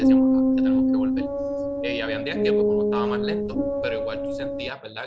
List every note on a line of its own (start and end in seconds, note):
0.00 1.17 C4
1.17 2.33 C#4
2.33 3.51 G#3
3.55 4.69 C#4